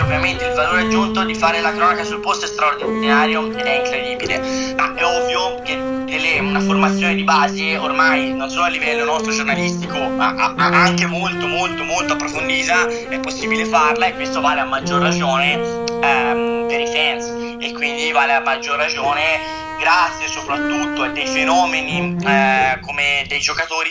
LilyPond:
\new Staff \with { instrumentName = "double bass" } { \time 4/4 \tempo 4 = 85 c'8 b8 a4 gis2 | a4 b4 c'4 b4 | c'4 g2 c'4~ | c'8 ais8 a8 f8 c'4 f4 |
f'8 e'8 d'8 c'8 ais8 c'8 a8 ais8 | c'4 f4 ais2~ | ais2. dis'4~ | dis'4 d'4 c'4 f8 g8 | }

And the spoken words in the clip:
ovviamente il valore aggiunto di fare la cronaca sul posto è straordinario ed è incredibile, ma è ovvio che delle, una formazione di base ormai non solo a livello nostro giornalistico ma anche molto molto molto approfondita è possibile farla e questo vale a maggior ragione ehm, per i fans e quindi vale a maggior ragione grazie soprattutto a dei fenomeni eh, come dei giocatori